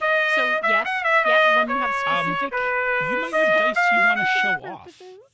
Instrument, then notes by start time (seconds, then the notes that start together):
trumpet
0.00 D#5
0.62 E5
0.84 F#5
1.03 E5
1.24 D#5
1.68 C#5
2.51 B4
3.32 D#5
3.75 F5
4.15 F#5